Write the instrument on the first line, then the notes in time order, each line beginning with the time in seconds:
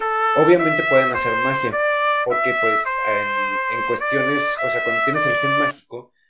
trumpet
0.00 A4
0.57 E5
1.14 C5
1.71 D5
2.30 E5
2.85 C5
3.99 D5
4.57 E5
5.14 D5